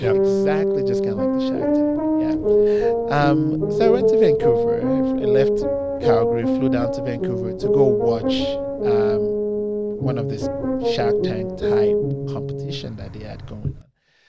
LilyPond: \new Staff \with { instrumentName = "tuba" } { \time 4/4 \tempo 4 = 150 g2. c'4 | d'4 dis'4 gis4 ais4 | dis4 gis8 g8 a4 ais4 | c'4 gis4 cis'4 ais4 |
c'4 cis'4 fis4 gis4 | ais8 c'8 cis'4 gis2~ | gis4 cis4 cis'8 c'8 ais8 gis8 | fis4 gis4 cis2 | }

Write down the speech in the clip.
yeah, Exactly. Just kind of like the Shark Tank. Yeah. Um, so I went to Vancouver. I left Calgary, flew down to Vancouver to go watch um, one of this Shark Tank type competition that they had going on.